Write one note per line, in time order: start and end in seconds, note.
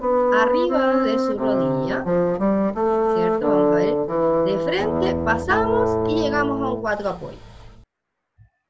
0.00 0.68 B3
0.68 1.36 C4
1.36 2.04 C3
2.04 2.38 F3
2.38 2.72 G3
2.74 3.40 A3
3.40 4.07 D3
4.07 4.75 E3
4.76 5.45 E2
5.47 6.84 A2